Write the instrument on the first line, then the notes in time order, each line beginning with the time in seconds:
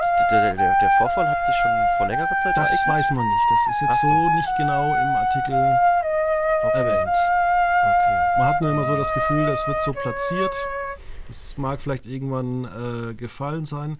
flute
0.00 F5
0.57 G5
1.04 F5
2.10 G5
3.17 A#5
3.68 G#5
4.45 F#5
5.49 F5
6.02 D#5
7.05 F5
8.61 D#5
9.94 C#5